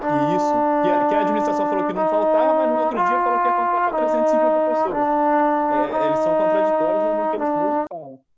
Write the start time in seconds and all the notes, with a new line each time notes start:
0.00 D4
1.95 D#4
2.96 F4
3.91 D#4
4.90 D4
5.91 D#4
7.38 D4